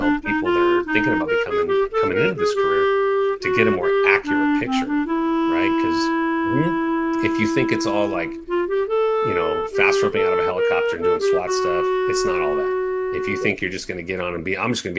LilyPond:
\new Staff \with { instrumentName = "clarinet" } { \time 4/4 \tempo 4 = 142 d'8 dis'8 f'4 dis'4 ais'8 gis'8 | g'8 a'8 ais'8 gis'8 g'2 | fis'4 g'4 d'4 c'8 d'8 | e'1~ |
e'1 | f'8 g'8 a'2 g'4 | a'4 ais'4 a'8 g'8 fis'4~ | fis'1 | }